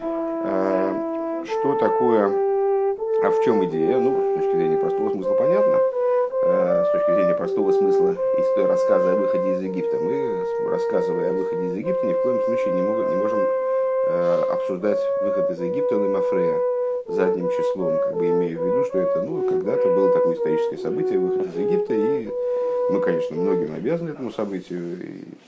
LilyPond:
\new Staff \with { instrumentName = "horn" } { \time 4/4 \tempo 4 = 81 e'2 a'4 g'4 | a'4 g'2 c''4 | b'8 c''8 d''4 g'4 c''4~ | c''4 ais'2. |
c''1 | cis''4 b'2 a'8 b'8 | cis''8 a'8 b'8 cis''8 fis'8 b'4 ais'8 | fis'4 gis'8 a'8 b'4. a'8 | }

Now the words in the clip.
А, что такое, а в чем идея? Ну, с точки зрения простого смысла понятно. А, с точки зрения простого смысла рассказа о выходе из Египта. Мы, рассказывая о выходе из Египта, ни в коем случае не, могут, не можем обсуждать выход из Египта Лимафрея задним числом, как бы имея в виду, что это ну, когда-то было такое историческое событие, выход из Египта, и мы, конечно, многим обязаны этому событию, и